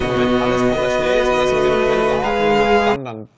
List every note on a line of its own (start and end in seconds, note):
0.00 0.73 B2
0.00 0.74 B3
0.00 0.73 F#4
0.00 2.21 D#5
0.73 1.47 B3
0.73 2.23 F#4
0.73 2.96 B4
1.48 2.22 A3
2.23 2.96 G#3
2.23 2.96 G#4
2.23 2.96 F5